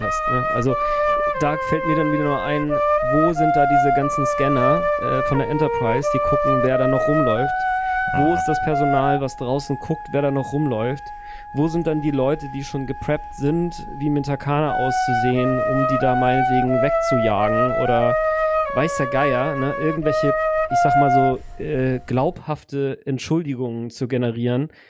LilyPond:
\new Staff \with { instrumentName = "flute" } { \time 4/4 \tempo 4 = 90 dis''4 d''4 c''2 | d''8 dis''8 f''4 d''2 | ais'4 d''4 dis''4 fis''4~ | fis''4 f''8 fis''16 gis''2~ gis''16~ |
gis''1~ | gis''2 fis''4 dis''4 | fis''4 e''4 dis''8 e''16 fis''16 dis''4 | cis''2 dis''4 f''4 | }